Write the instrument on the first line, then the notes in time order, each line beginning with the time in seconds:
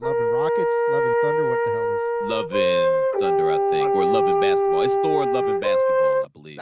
horn
0.02 A#4
2.51 C5
3.13 G4
5.62 C5